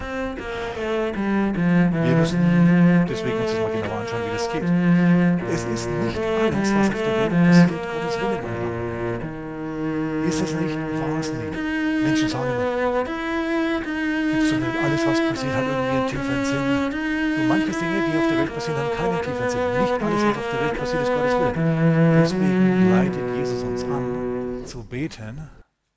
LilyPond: \new Staff \with { instrumentName = "cello" } { \time 4/4 \tempo 4 = 78 c'8 ais8 a8 g8 f8 e8 f4 | a4 ais4 f4 ais,4 | a8 g8 a8 f8 ais4 ais,4 | dis2. dis'4 |
b4 e'4 dis'4 e'4 | c'4 cis'4 dis'4 e'4 | ais4 b4 gis8 ais8 b4 | e4 fis4 b,2 | }